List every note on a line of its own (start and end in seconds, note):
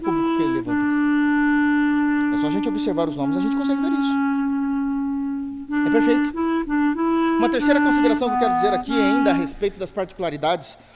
0.00 0.63 E4
0.64 3.16 D4
3.16 5.68 C#4
5.68 6.31 D4
6.32 6.64 E4
6.66 6.94 D4
6.94 7.57 E4
7.57 8.20 D4
8.21 8.84 B3
8.85 9.48 C#4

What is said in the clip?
o público que ele levanta aqui. É só a gente observar os nomes, a gente consegue ver isso. É perfeito. Uma terceira consideração que eu quero dizer aqui, ainda a respeito das particularidades